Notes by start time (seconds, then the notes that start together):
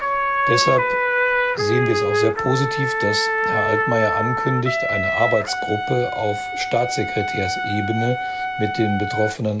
0.00 C#5
0.78 B4
1.57 G#4
2.36 A4
4.65 E5
5.47 F#5